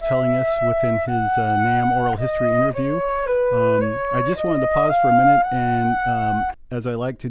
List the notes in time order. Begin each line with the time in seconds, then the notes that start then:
0.00 E5
1.06 F#5
2.17 D#5
2.73 C#5
3.26 B4
3.80 C#5
4.35 D#5
4.89 F5
5.42 F#5